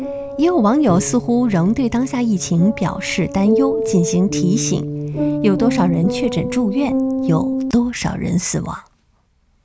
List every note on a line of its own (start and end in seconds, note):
0.00 0.86 C#4
0.88 2.58 C#3
2.58 3.43 C#4
3.44 4.27 A3
4.27 5.13 D3
5.16 5.57 D4
5.57 6.00 C4
6.03 6.87 B3
6.87 7.71 C4